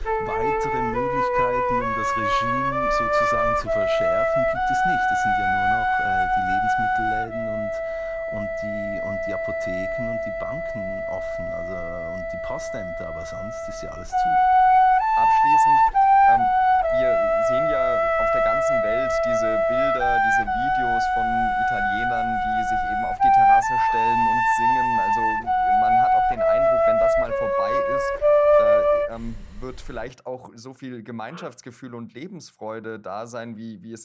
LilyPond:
\new Staff \with { instrumentName = "flute" } { \time 4/4 \tempo 4 = 66 a'4 b'4 cis''4 d''4 | e''4 fis''2. | e''1~ | e''2.~ e''8 fis''8~ |
fis''8 a''4 g''8 fis''8 e''4.~ | e''2 g''8 fis''4.~ | fis''4. g''8 a''2 | fis''4 e''4 cis''4 d''4 | }